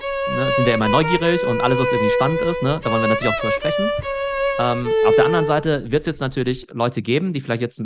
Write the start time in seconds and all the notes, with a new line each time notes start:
0.00 C#5
0.81 B4
1.01 A#4
1.19 B4
2.82 C#5
3.21 E5
3.39 C#5
3.60 D5
4.02 C#5
4.83 A4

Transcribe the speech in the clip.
ne, sind wir immer neugierig und alles, was irgendwie spannend ist, ne, da wollen wir natürlich auch drüber sprechen. Ähm, auf der anderen Seite wird es jetzt natürlich Leute geben, die vielleicht jetzt zum